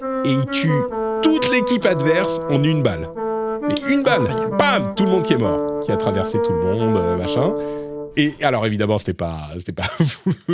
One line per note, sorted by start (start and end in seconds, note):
0.00 0.45 C4
0.45 0.65 C#4
0.65 0.88 B3
0.89 1.34 A3
1.34 1.79 B3
1.79 3.14 E3
3.14 3.59 A3
3.60 3.79 D4
3.79 4.02 C#4
4.05 4.28 B3
4.28 4.49 A3
4.49 4.94 G3
4.94 5.40 A3
5.40 5.85 D3
5.86 6.31 A3
6.31 6.76 A#3
6.77 7.19 A3
7.19 8.09 D3